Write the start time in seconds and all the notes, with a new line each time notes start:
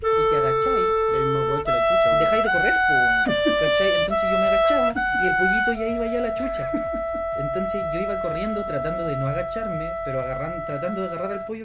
0.02 A4
1.65 E5
2.45 F#5
3.27 D5
4.09 E5
4.94 F#5
5.74 E5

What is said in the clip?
y te agacháis, Eres más weón que la chucha, weón. dejáis de correr, po, weón. ¿Cachai? Entonces yo me agachaba y el pollito ya iba ya a la chucha. Entonces yo iba corriendo tratando de no agacharme, pero agarran, tratando de agarrar al pollo